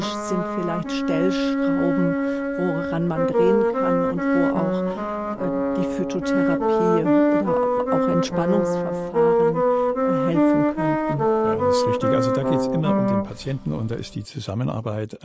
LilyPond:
\new Staff \with { instrumentName = "bassoon" } { \time 4/4 \tempo 4 = 145 gis2 cis'2~ | cis'2.~ cis'8 c'8 | ais4 c'4 cis'4 fis4 | gis4 cis2 cis'4 |
a4 d'4 b4 c'4 | f2 ais4 b4 | c'4 d'4 dis'4 a4 | b4 c'4 c4 g4 | }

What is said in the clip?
sind vielleicht Stellschrauben, woran man drehen kann und wo auch die Phytotherapie oder auch Entspannungsverfahren äh, helfen könnten. Ja, das ist richtig. Also da geht es immer um den Patienten und da ist die Zusammenarbeit